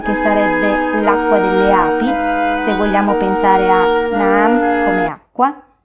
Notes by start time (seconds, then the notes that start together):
0.00 B3 D#4 G#4 G#5
1.01 A#3 A#4 F#5
2.04 G#3 B4 F5
2.55 F#5
2.81 G#5
3.06 A#3 A#4 F#5
4.08 D4 F5
4.60 G#4